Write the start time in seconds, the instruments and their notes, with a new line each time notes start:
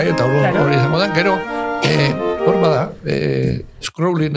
0.00 double bass C4, saxophone D#4, violin C5, clarinet G#5
0.48 double bass D4, saxophone F4, violin A#4, clarinet F5
0.95 saxophone D#4, double bass D#4, clarinet G5
1.42 double bass A#3, saxophone D4, clarinet F5
1.90 double bass C4, saxophone D#4, clarinet D#5
2.15 saxophone F4, violin A4
2.36 double bass A#3, saxophone G4, violin A#4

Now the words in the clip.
Eh, bai, bai, eta orduan Claro. hori izango da, gero, e, hor bada, e, scrolling